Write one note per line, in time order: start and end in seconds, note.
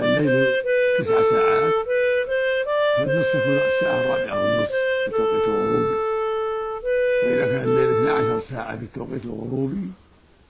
0.00 0.20 D5
0.24 0.64 C5
0.64 1.04 B4
1.04 1.86 A4
1.86 2.26 B4
2.27 2.65 C5
2.65 3.05 D5
3.05 4.27 C5
4.29 4.69 D5
4.69 5.10 C5
5.10 6.82 A4
6.82 7.63 B4
7.63 8.44 A4